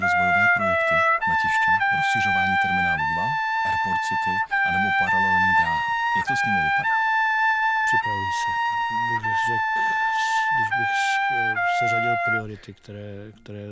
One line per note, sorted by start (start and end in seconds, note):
0.00 0.59 F5
0.59 1.19 E5
1.20 1.79 A5
1.79 2.97 G5
2.97 4.46 A5
4.50 5.07 G5
5.07 5.64 A5
5.64 6.24 A#5
6.26 6.83 G5
6.83 8.02 A5
8.02 9.21 A#5
9.22 10.70 A5
10.70 11.55 G5
11.55 12.44 F5